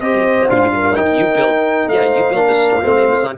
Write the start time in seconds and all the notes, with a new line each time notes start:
0.00 C4 G4 C5 D#5
0.48 D4 F4 F5
0.73 A#4
0.95 D#4 G5
1.86 A3 C5 F5
2.32 A#3 D4 A#4
2.81 A3 C4 C5